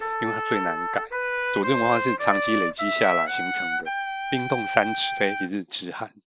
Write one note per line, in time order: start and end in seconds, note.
0.00 1.10 A4
1.10 1.63 B4
1.63 2.18 C5
2.19 2.74 D5
2.78 3.27 E5
3.27 3.82 F#5
3.85 5.49 G5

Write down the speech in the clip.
因为它最难改。组织文化是长期累积下来形成的，冰冻三尺非一日之寒。